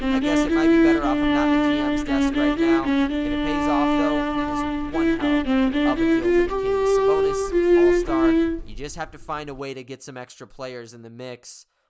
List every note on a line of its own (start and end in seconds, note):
0.00 0.22 C4
0.22 0.48 D4
0.49 1.01 E4
1.01 2.06 D4
2.07 2.33 C#4
2.34 2.57 D4
2.57 2.83 E4
2.84 3.09 C#4
3.09 4.92 D4
4.93 5.19 E4
5.21 5.45 D4
5.45 5.71 C4
5.72 5.96 D4
5.96 6.22 E4
6.22 6.48 F4
6.49 7.52 G4
7.52 8.04 F4
8.07 8.59 E4